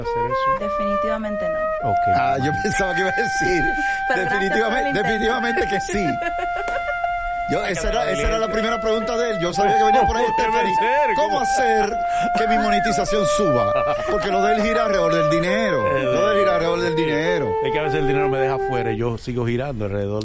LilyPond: \new Staff \with { instrumentName = "flute" } { \time 4/4 \tempo 4 = 101 ais'8 c''8 d''4 dis''4 f''4 | g''1~ | g''2 f''2~ | f''4 e''2. |
g''4 a''2 g''4 | f''2 d''4. dis''8 | f''8 dis''8 d''4 c''4 d''4 | ais'4 a'4 g'2 | }